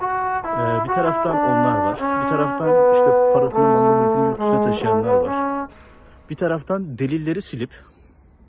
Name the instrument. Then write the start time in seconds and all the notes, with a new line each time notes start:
trombone
0.00 F#4
0.44 E4
0.88 F#4
1.06 E4
1.31 D4
1.97 C#4
2.62 B3
3.51 A3
4.37 G#3
4.81 A3
5.03 B3
5.24 C#4